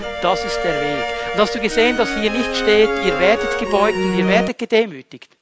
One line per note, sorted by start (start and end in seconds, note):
0.00 1.68 A#3
0.00 2.25 A#4
0.00 1.68 D5
0.00 1.70 F5
1.68 1.96 D#4
1.68 2.82 D#5
1.68 2.26 F#5
1.96 2.24 C#4
2.25 2.81 C4
2.25 3.64 G#4
2.25 2.53 G#5
2.53 2.81 F#5
2.81 3.08 C#4
2.81 3.93 C#5
2.81 3.35 F5
3.08 3.36 C4
3.35 3.64 A#3
3.35 3.63 F#5
3.64 3.94 G#3
3.64 4.48 F#4
3.64 4.20 A#5
3.93 4.48 F#3
3.93 4.48 A#4
4.22 4.48 D#5